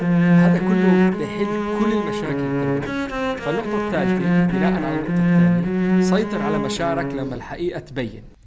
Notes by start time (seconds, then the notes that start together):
0.00 F3
0.59 F#3
1.12 G#3
2.26 C#3
2.86 C#4
3.09 C4
3.38 A#3
3.64 G#3
3.96 F#3
4.21 F3
4.51 F#3
4.77 D#3
5.07 F3
5.64 F#3
6.20 G#3
6.76 C#3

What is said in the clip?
هذا كله بحل كل المشاكل التربوية. فالنقطة الثالثة وبناء على النقطة الثانية سيطر على مشاعرك لما الحقيقة تبين.